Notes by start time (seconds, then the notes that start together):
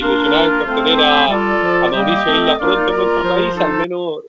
0.00 A#3 D4 F4 A#4
0.64 A3 C4 C5
0.95 G4
1.26 G3 F4 A4 D5
1.61 F3
1.92 G3 A#3 G4 D#5
2.25 A3 C4
2.58 A#3 D4 F4 D5
2.74 D#4
2.90 F4 A#4
3.22 F3 C5
3.54 D#4 A4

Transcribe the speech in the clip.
ilusionaban con tener a, a Mauricio Isla pronto en nuestro país, al menos